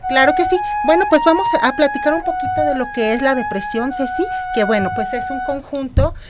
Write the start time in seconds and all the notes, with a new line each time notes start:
0.00 F#5
0.54 G#5
1.09 A#5
1.64 G#5
2.21 F#5
2.78 G#5
3.88 F#5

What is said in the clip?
Claro que sí. Bueno, pues vamos a platicar un poquito de lo que es la depresión, Ceci, que bueno, pues es un conjunto